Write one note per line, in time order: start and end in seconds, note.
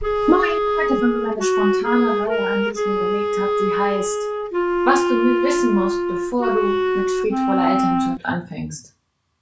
0.01 1.38 G#4
1.38 1.82 F#4
1.82 2.27 G#4
2.27 2.73 A#4
2.74 4.51 G#4
4.51 6.33 F4
6.39 7.27 F#4
7.27 8.17 C4